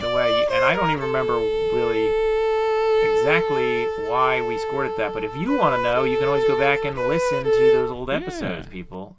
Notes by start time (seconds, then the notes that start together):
0.00 D5
0.48 C5
0.72 A#4
1.01 A4
5.45 B4
5.94 A4
6.96 B4
7.43 A4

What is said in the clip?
The way, and I don't even remember really exactly why we scored it that. But if you want to know, you can always go back and listen to those old episodes, Yeah. people.